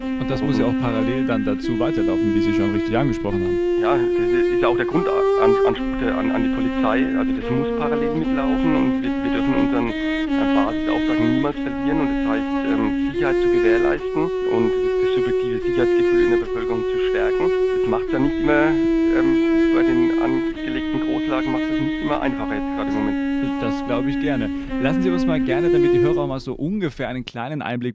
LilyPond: \new Staff \with { instrumentName = "viola" } { \time 4/4 \tempo 4 = 73 c'2 e'2 | f'2 g'4 c'4~ | c'4 ais4 c'4 cis'4 | dis'8 cis'8 dis'4 cis'2 |
f'4 fis'2 f'4 | fis'2 e'2~ | e'4 dis'2 cis'4~ | cis'2 c'4 f'4 | }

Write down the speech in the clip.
Und das muss ja auch parallel dann dazu weiterlaufen, wie Sie schon richtig angesprochen haben. Ja, das ist auch der Grundanspruch der, an, an die Polizei. Also das muss parallel mitlaufen und wir, wir dürfen unseren Basisauftrag niemals verlieren und das heißt, ähm, Sicherheit zu gewährleisten und das subjektive Sicherheitsgefühl in der Bevölkerung zu stärken. Das macht es ja nicht immer, ähm, bei den angelegten Großlagen macht es nicht immer einfacher jetzt gerade im Moment. Das glaube ich gerne. Lassen Sie uns mal gerne, damit die Hörer auch mal so ungefähr einen kleinen Einblick